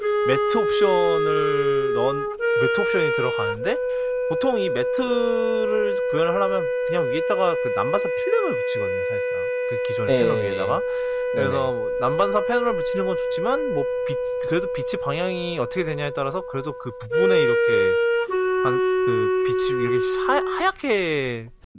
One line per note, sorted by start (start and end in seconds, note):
0.00 2.35 G#4
2.39 3.56 A#4
3.56 17.09 B4
17.10 18.27 A#4
18.28 20.64 F#4